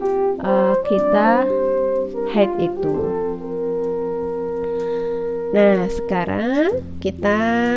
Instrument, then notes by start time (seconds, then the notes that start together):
horn
0.00 G4
0.45 C5
0.83 D5
1.24 C5
2.13 A#4
2.33 F4
2.75 G4
2.95 A4
3.40 A#4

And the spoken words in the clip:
uh, kita haid itu. Nah sekarang kita